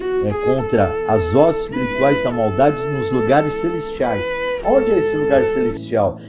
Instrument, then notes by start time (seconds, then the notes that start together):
viola
0.00 F#4
0.30 G#4
0.57 A4
1.73 B4
2.30 A4
4.04 B4
4.64 A4